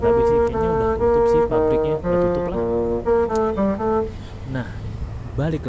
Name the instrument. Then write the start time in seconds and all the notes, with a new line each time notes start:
bassoon
0.00 A#3
0.52 A3
0.98 A#3
1.48 D#3
2.02 F3
2.51 A#2
3.05 A#3
3.27 A3
3.56 G3
3.77 A3